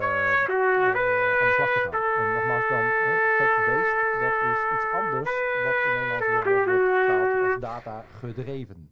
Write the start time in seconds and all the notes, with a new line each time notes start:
0.00 C#5
0.48 F#4
0.94 B4
1.92 A4
5.25 B4
6.20 A4
6.45 G4
6.66 F#4